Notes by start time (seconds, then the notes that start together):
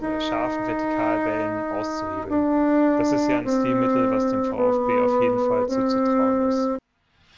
0.00 D#4
2.29 D4
3.43 C4
4.55 B3
5.67 C4